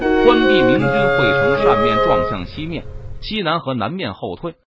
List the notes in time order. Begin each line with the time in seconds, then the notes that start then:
0.00 D#4 F#4 A#4 F#5
0.42 C5
0.77 C#3 G#4 C#5 F5
1.56 G#3 D#5
1.94 C5